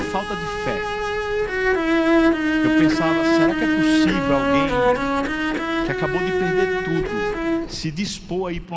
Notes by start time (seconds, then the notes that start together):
0.00 G#4
1.48 F#4
1.75 E4
2.32 D#4
2.94 E4
3.49 D#4
4.11 C#4
4.69 B3
4.96 C#4
5.26 D#4
5.58 E4
5.86 F#4
7.06 G#4
7.33 E4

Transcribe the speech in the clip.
falta de fé. Eu pensava, será que é possível alguém que acabou de perder tudo se dispor a ir para